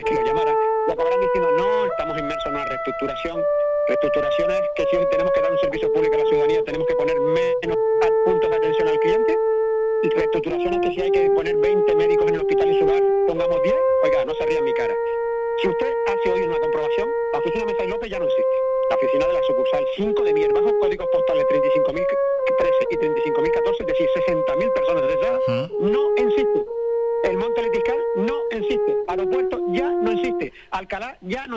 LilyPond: \new Staff \with { instrumentName = "horn" } { \time 4/4 \tempo 4 = 63 a'4 b'4 e''4. d''8~ | d''4 cis''4 a'4 b'4 | a'2. f'8 g'8 | gis'4 g'4 c''4 ais'4~ |
ais'2. c''4~ | c''4 gis'4 c''4 cis''8 c''8 | ais'4 c''2 gis'4 | ais'2 gis'8 fis'8 f'4 | }